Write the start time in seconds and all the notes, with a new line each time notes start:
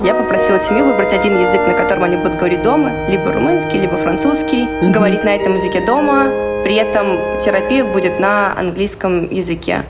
0.00 B3 D#4 F#4 D#5
0.35 A#3
0.66 G#3 B4 F5
1.28 A#3 D4 A#4
1.92 D#3 D#4 G5
3.88 D#4
5.37 G3 A#5
5.97 G#3 C5 G#5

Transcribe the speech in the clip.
Я попросила семью выбрать один язык, на котором они будут говорить дома, либо румынский, либо французский, mm-hmm. говорить на этом языке дома, при этом терапия будет на английском языке.